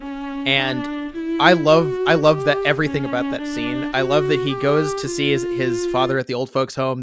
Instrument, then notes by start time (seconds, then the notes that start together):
viola
0.00 C#4
0.57 D4
1.14 E4
1.67 F#4
2.22 G4
2.83 C#4
3.38 D4
3.93 F#4
4.48 G4
5.04 F4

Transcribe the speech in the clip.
and I love I love that everything about that scene. I love that he goes to see his his father at the old folks home.